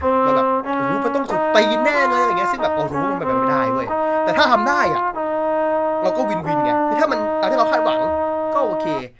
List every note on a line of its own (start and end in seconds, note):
0.01 0.64 C4
0.64 1.28 C#4
1.30 1.94 D#4
1.94 2.58 F4
2.58 2.90 D#4
2.92 3.22 C#4
3.22 3.86 C4
3.88 4.53 D#4
4.53 5.14 F4
5.14 6.43 D#4
6.45 7.08 D4
7.08 9.01 D#4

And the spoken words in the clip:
มาแบบโอ้โหมันต้องสุดตีนแน่เลยอะไรเงี้ยซึ่งแบบเรารู้ว่ามันเป็นไปไม่ได้เว้ยแต่ถ้าทำได้อะ เราก็ win-win ไงคือถ้ามันตามที่เราคาดหวัง ก็โอเค